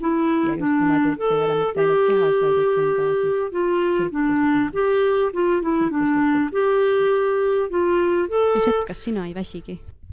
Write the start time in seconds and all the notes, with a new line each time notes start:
0.00 E4
0.57 D4
1.16 A4
1.74 G4
3.51 F4
4.10 D4
4.72 G4
5.33 F4
5.62 E4
5.90 D4
6.51 G4
7.69 F4
8.28 A4